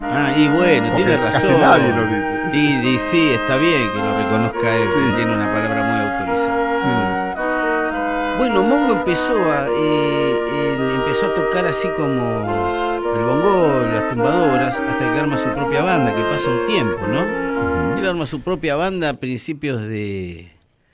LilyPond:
<<
  \new Staff \with { instrumentName = "flute" } { \time 4/4 \tempo 4 = 106 f''2 g''2~ | g''4 dis''2 f''4 | cis''4 dis''4 f''2 | fis''4 dis''4 f''2 |
dis''4 d''2 dis''4~ | dis''2 f''4 d''4 | dis''4 f''4 ais'4 dis''8 f''16 fis''16 | f''8 dis''8 cis''4 c''8 ais'4. | }
  \new Staff \with { instrumentName = "oboe" } { \time 4/4 ais'1~ | ais'4 c''2. | ais'4. gis'4. ais'4~ | ais'4 fis'4 b'4 ais'4 |
fis'8 gis'8 ais'2.~ | ais'2 c''4 ais'4~ | ais'8 a'8 ais'8 gis'8 g'4 a'8 ais'8 | c''4. ais'8 a'4 f'4 | }
  \new Staff \with { instrumentName = "clarinet" } { \time 4/4 d'2 dis'2~ | dis'2. c'4 | f'4 dis'4 cis'2~ | cis'4 dis'2 d'4 |
dis'4 f'2 g'4~ | g'2 f'2 | dis'4 d'4 dis'4. cis'8 | c'8 f'4. dis'8 cis'4. | }
  \new Staff \with { instrumentName = "bassoon" } { \time 4/4 gis4 g8 f8 dis2~ | dis4 gis2 a4 | ais4 c'4 cis'4 ais4 | fis4 b8 ais8 gis4 ais8 b8~ |
b4 ais2 dis4~ | dis2 a4 ais4 | c'4 ais8 c'8 cis'8 dis'8 c'8 ais8 | a4 ais4 f4 ais,4 | }
>>